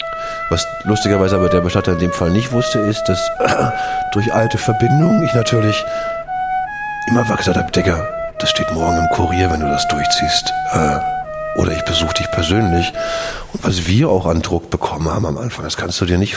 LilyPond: \new Staff \with { instrumentName = "flute" } { \time 4/4 \tempo 4 = 144 e''2 fis''8 e''8 d''4 | cis''2 dis''4 e''4 | fis''2 gis''4 fis''4 | e''4 dis''4 e''4 fis''4 |
gis''2 fis''8 e''8 dis''8 e''8 | dis''4 f''4 fis''4 f''4~ | f''4 fis''2 dis''4 | e''2 fis''4 e''4 | }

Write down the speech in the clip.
Was lustigerweise aber der Bestatter in dem Fall nicht wusste, ist, dass durch alte Verbindungen ich natürlich immer gesagt habe, Digga, das steht morgen im Kurier, wenn du das durchziehst. Äh, oder ich besuche dich persönlich. Und was wir auch an Druck bekommen haben am Anfang, das kannst du dir nicht